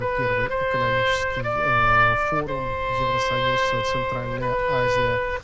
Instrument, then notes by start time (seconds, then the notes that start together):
oboe
0.00 B4
0.49 C5
1.43 D5
2.47 C5
4.40 B4